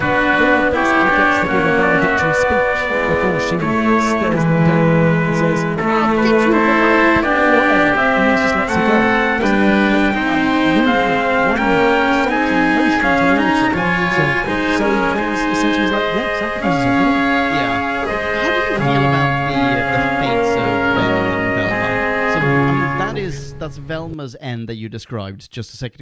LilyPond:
<<
  \new Staff \with { instrumentName = "trumpet" } { \time 4/4 \tempo 4 = 83 b'4 cis''4. d''16 e''16 d''4~ | d''4 cis''4 b'2 | a'8 b'8 c''4 d''4 e''4 | fis''4 g''2 f''4 |
g''4 gis''4 f''8 ais''8 gis''4~ | gis''2 dis''4 f''4~ | f''4 dis''4 f''2~ | f''4 dis''2 cis''4 | }
  \new Staff \with { instrumentName = "oboe" } { \time 4/4 fis'4 g'4 fis'2 | e'1~ | e'4 a'4 g'2 | a'4 b'4 c''2 |
ais'4 gis'2 cis''4 | c''8 ais'8 c''2 cis''4~ | cis''4 c''4 cis''4 gis'4 | ais'2 gis'2 | }
  \new Staff \with { instrumentName = "cello" } { \time 4/4 d'4 e'8 d'8 cis'4 b4~ | b4 a4 gis2 | a4 e'4 d'4 c'4~ | c'4 d'4 dis'4 c'4 |
cis'4 dis'4 cis'8 dis'8 f'4 | dis'8 cis'8 dis'4 gis'2~ | gis'2. cis'4~ | cis'2 c'4 f'4 | }
  \new Staff \with { instrumentName = "double bass" } { \time 4/4 b2 ais4 b4 | gis4 a4 e2 | a2 b4 c'4 | a4 g4 c'4 gis4 |
ais4 c'4 cis'4 f8 fis8 | gis2. cis'4~ | cis'4 gis4 cis4 cis'8 c'8 | ais8 gis8 fis4 gis4 cis4 | }
>>